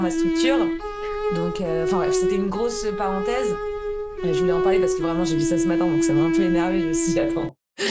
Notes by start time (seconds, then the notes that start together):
0.00 E4
0.79 G#4
1.65 F#4
2.54 G#4
4.17 F#4
5.00 E4